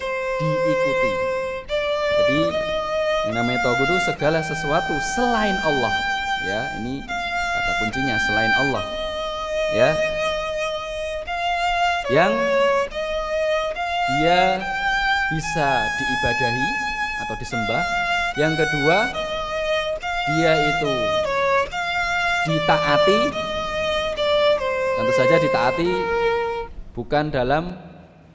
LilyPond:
\new Staff \with { instrumentName = "violin" } { \time 4/4 \tempo 4 = 72 c''2 d''4 dis''4 | f''4 g''2.~ | g''8 f''4 g''4 dis''4.~ | dis''4. f''4 cis''4 dis''8~ |
dis''8 f''4 g''4 gis''4.~ | gis''4 f''4 fis''4 dis''4 | f''4 dis''8 cis''8 f''4 d''4 | dis''4 d''8 c''4. ais'4 | }